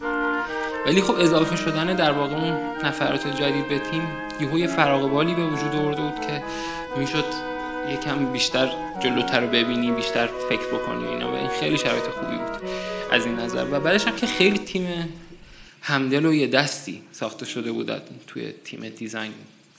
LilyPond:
<<
  \new Staff \with { instrumentName = "flute" } { \time 4/4 \tempo 4 = 131 ais'4. c''8 d''4 dis''4 | f''2 g''2 | gis''2 e''2 | fis''2 gis''4 fis''4~ |
fis''2~ fis''8 gis''4 fis''8~ | fis''8 e''2 dis''4. | e''8 fis''4 dis''4 e''4 dis''8~ | dis''8 cis''2~ cis''8 b'4 | }
  \new Staff \with { instrumentName = "oboe" } { \time 4/4 f'4 g'8 a'8 ais'2 | c''4 ais'2 c''4~ | c''2 gis'4 cis''4~ | cis''4 b'2.~ |
b'2.~ b'8 ais'8~ | ais'8 b'4 cis''4 b'4.~ | b'8 cis''4 b'4. ais'8 b'8~ | b'2 ais'4 fis'4 | }
  \new Staff \with { instrumentName = "clarinet" } { \time 4/4 d'4 dis'4 f'4 dis'4~ | dis'4 d'4 dis'2~ | dis'2 cis'8 dis'8 e'4~ | e'4 dis'4 e'4 dis'4~ |
dis'2~ dis'8 e'8 dis'8 cis'8~ | cis'8 gis'4 fis'2~ fis'8~ | fis'2~ fis'8 e'4 fis'8 | gis'4 fis'4. e'8 dis'4 | }
  \new Staff \with { instrumentName = "bassoon" } { \time 4/4 ais4 dis4 ais4 g4 | gis4 ais4 dis'8 d'8 c'8 ais8 | gis2 cis'8 b8 a8 gis8 | a8 fis8 b8 a8 gis8 e8 b4~ |
b2~ b8 e4 fis8~ | fis8 gis4 ais4 b4.~ | b8 ais4 b8 ais8 gis4 fis8~ | fis8 e8 fis2 b,4 | }
>>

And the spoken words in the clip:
ولی خب اضافه شدن در واقع اون نفرات جدید به تیم یهو یه فراغ بالی به وجود آورده بود که می‌شد یکم بیشتر جلوتر ببینی بیشتر فکر بکنی و اینا و این خیلی شرایط خوبی بود از این نظر. و بعدش هم که خیلی تیم همدل و یه دستی ساخته شده بود توی تیم دیزاین.